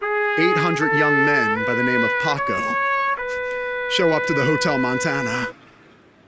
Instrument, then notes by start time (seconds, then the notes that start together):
trumpet
0.01 G#4
0.80 A4
1.56 B4
2.36 C#5
3.17 B4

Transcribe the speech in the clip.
800 young men by the name of Paco show up to the Hotel Montana.